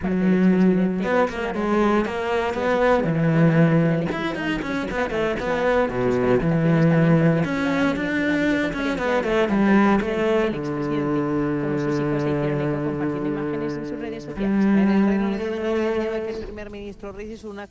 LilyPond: \new Staff \with { instrumentName = "cello" } { \time 4/4 \tempo 4 = 117 fis2 b8 ais8 gis4 | ais4 b4 e2 | e'8 dis'8 cis'8 b8 a8 b4 b,8~ | b,8 e2 cis'4 d'8~ |
d'4 cis'8 b8 a8 g4 a8~ | a8 d2.~ d8~ | d1 | g2 a2 | }